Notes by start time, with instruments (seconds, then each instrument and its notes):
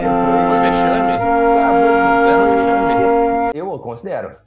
0.00 bassoon F3, clarinet C4, oboe A4, flute F5
1.18 bassoon A#3, clarinet C#4, oboe A#4